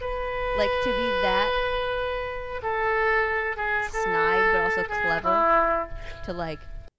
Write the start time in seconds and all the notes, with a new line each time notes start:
0.00 B4
2.62 A4
3.56 G#4
3.93 A4
4.89 G#4
5.23 E4